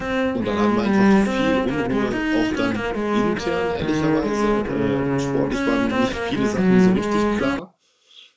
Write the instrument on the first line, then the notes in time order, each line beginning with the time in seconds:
cello
0.00 C4
0.44 G#3
0.84 G3
1.26 C4
1.69 A#3
1.91 G#3
2.11 D#4
2.55 C#4
2.75 A#3
2.94 G#3
3.37 A#3
3.80 D#3
4.23 G#3
4.67 C#3
5.52 C#4
5.90 C4
6.12 A#3
6.34 G#3
6.57 F#3
6.96 G#3
7.39 C#4